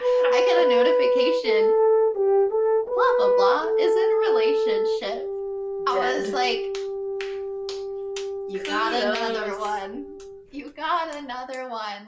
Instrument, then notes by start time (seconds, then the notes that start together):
horn
0.00 B4
1.44 A4
2.14 G4
2.50 A4
2.87 B4
3.60 A4
5.03 G4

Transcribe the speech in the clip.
I get a notification. Blah blah blah is in relationship. I was like, you got Kudos. another one. You got another one.